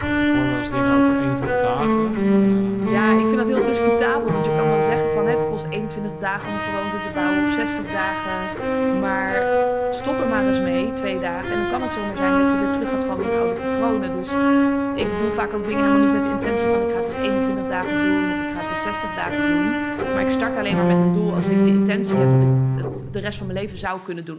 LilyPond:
\new Staff \with { instrumentName = "double bass" } { \time 4/4 \tempo 4 = 84 d'4 cis'4 b8 a8 g4 | a4 ais4 dis2~ | dis4 dis'4 d'4 dis'4 | c'4 b4 c'2 |
f'8 dis'8 cis'4 c'8 ais8 c'4 | cis'4 gis4 cis'4 ais4 | c'4 d'4 dis'4 d'4 | c'4 f4 g4 c4 | }